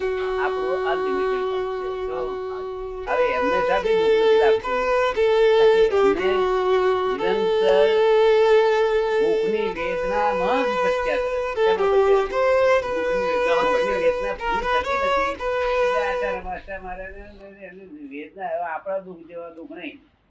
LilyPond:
\new Staff \with { instrumentName = "violin" } { \time 4/4 \tempo 4 = 117 fis'1~ | fis'2 b'4. a'8~ | a'4 b'4 a'4. g'8 | fis'2 a'2~ |
a'2. b'4~ | b'2~ b'8 a'8 g'4 | c''4 b'2. | ais'8 b'8 cis''4 b'2 | }